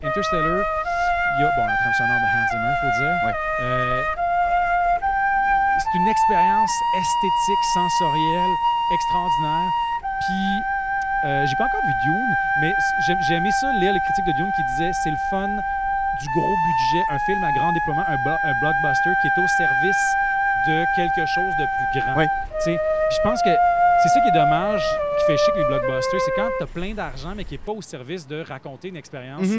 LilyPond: \new Staff \with { instrumentName = "flute" } { \time 4/4 \tempo 4 = 72 dis''4 f''4 g''4 f''4 | dis''4 f''4 g''4 a''4 | ais''1 | g''1~ |
g''2.~ g''8 a''8~ | a''8 gis''4 g''2~ g''8~ | g''2. dis''4 | f''4. dis''8 d''4 c''4 | }